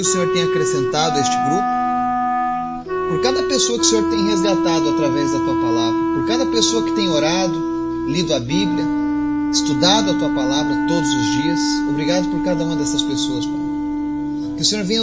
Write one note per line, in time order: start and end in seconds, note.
0.00 0.94 F#4
0.95 2.83 B3
2.85 3.73 F#4
3.73 8.42 E4
8.46 15.01 D4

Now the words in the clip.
o Senhor tem acrescentado a este grupo por cada pessoa que o Senhor tem resgatado através da tua palavra, por cada pessoa que tem orado, lido a Bíblia, estudado a tua palavra todos os dias. Obrigado por cada uma dessas pessoas, Pai. Que o Senhor venha